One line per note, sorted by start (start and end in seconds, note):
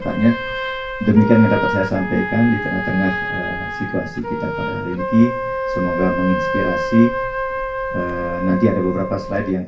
0.00 1.14 C5
1.14 1.90 A#4
1.93 4.21 G#4
4.23 4.97 A#4
4.97 9.53 C5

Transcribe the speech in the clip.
retaknya. Demikian yang dapat saya sampaikan di tengah-tengah uh, situasi kita pada hari ini. Semoga menginspirasi. Uh, nanti ada beberapa slide yang